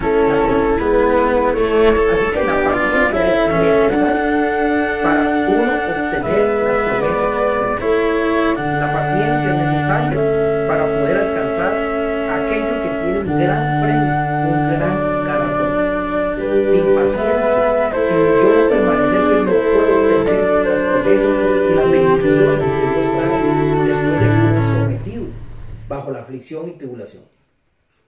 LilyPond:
<<
  \new Staff \with { instrumentName = "flute" } { \time 4/4 \tempo 4 = 77 a'4 b'4 cis''4 d''4 | e''4 fis''2. | e''4 d''4 cis''4 fis''4~ | fis''4 e''2.~ |
e''4 fis''2 d''4~ | d''4 b'4 e''4 c''4 | d''4 c''4 d''8 c''8 b'4 | c''8 b'8 a'2. | }
  \new Staff \with { instrumentName = "viola" } { \time 4/4 e'2. d'4 | a'1 | b'2 a'2~ | a'1~ |
a'1~ | a'4 g'4 b'4 a'4~ | a'8 gis'8 a'2 g'4~ | g'2 fis'4 e'4 | }
  \new Staff \with { instrumentName = "cello" } { \time 4/4 cis'4 b4 a8 a'8 g'8 f'8 | e'8 cis'8 d'2. | b2 e'4 d'4~ | d'4 cis'2.~ |
cis'4 d'2.~ | d'2 b4 e'4 | d'4 e'4 d'2 | c'8 d'8 e'4. d'4 cis'8 | }
  \new Staff \with { instrumentName = "tuba" } { \time 4/4 a4 gis4 a4 b4 | cis'8 a8 d'2. | gis2 a4 d4~ | d4 a2.~ |
a4 d2 fis4~ | fis4 g4 gis4 a4 | b4 a8 g8 fis4 g8 fis8 | e8 d8 cis4 d4 a,4 | }
>>